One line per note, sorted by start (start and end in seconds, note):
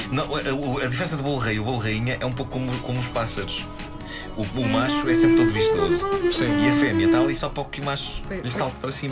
0.00 4.61 D4
4.61 4.84 C4
4.85 5.05 D4
5.05 5.52 E4
5.55 5.78 A4
5.78 5.88 G4
5.88 6.00 F4
6.00 6.21 G4
6.21 6.33 F4
6.35 6.46 E4
6.46 6.91 D4
6.91 7.37 E4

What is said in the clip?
Não, a, a diferença do bolo rei e o bolo rainha é um pouco como, como os pássaros. O, o macho é sempre todo vistoso. Sim. E a fêmea está ali só para que o macho lhe salte para cima.